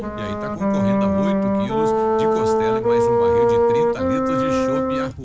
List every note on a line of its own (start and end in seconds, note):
0.00 0.57 G#3
0.59 1.68 G3
1.68 2.81 A3
2.82 3.95 A#3
3.96 5.09 C4